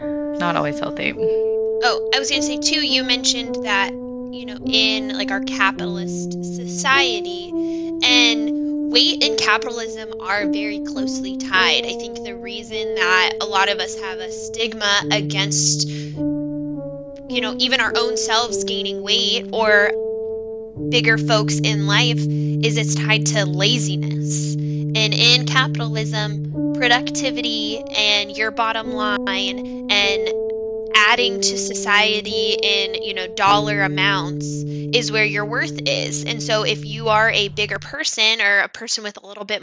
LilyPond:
\new Staff \with { instrumentName = "tuba" } { \time 4/4 \tempo 4 = 52 d'4 a4 d'8 c'8 b4 | c'4 f4 f'8 e'8 d'4 | a4 d'8 c'8 ais4 a4~ | a4 d4 d'8 cis'8 b8 a8 |
g4 a4 d2~ | d2. d'4 | cis'4 b4 a4 g4 | a4 d2. | }